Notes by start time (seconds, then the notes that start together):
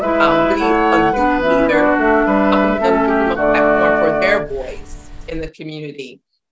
0.00 G#3 E4 B4 E5
0.57 A3 C#5 F#5
1.12 B3 D4 B4
1.41 C#4 E5
1.68 D4 F#4 D5
1.97 A3 E5
2.26 G3 B4
2.78 A3 C#4 A4
3.08 G4
3.34 D3 A3 F#4 D5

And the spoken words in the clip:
uh, really a youth leader, helping them, giving them a platform for their voice in the community.